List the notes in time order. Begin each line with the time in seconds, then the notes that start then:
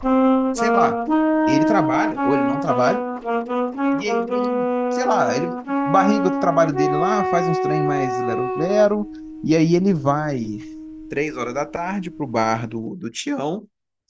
0.02 C4
0.56 A#3
1.07 D#4
2.14 C#4
2.66 B3
3.22 A#3
3.47 B3
3.74 C#4
4.04 A#3
4.28 B3
5.64 C#4
6.72 F#4
8.85 D#4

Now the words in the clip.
sei lá, ele trabalha ou ele não trabalha, e aí ele, sei lá, ele barriga o trabalho dele lá, faz uns trem mais lero-lero, e aí ele vai três horas da tarde pro bar do, do Tião,